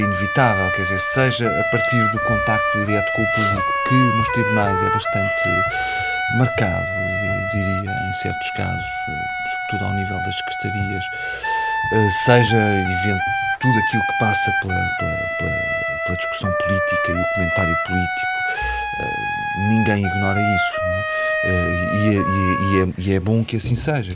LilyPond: \new Staff \with { instrumentName = "trumpet" } { \time 4/4 \tempo 4 = 84 d''2 e''4 d''4 | e''4 cis''4 b'8 a'8 e''4 | fis''4 e''2 fis''4~ | fis''1 |
a''4. g''8 fis''8 g''8 a''8 g''8~ | g''8 fis''8 e''2 d''4 | e''4 fis''4 gis''2 | fis''8 f''8 dis''2 cis''4 | }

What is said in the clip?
inevitável, quer dizer, seja a partir do contacto direto com o público, que nos tribunais é bastante marcado, diria, em certos casos, eh, sobretudo ao nível das secretarias, eh, seja evento, tudo aquilo que passa pela, pela, pela, pela discussão política e o comentário político, eh, ninguém ignora isso. É? E, e, e, é, e é bom que assim seja,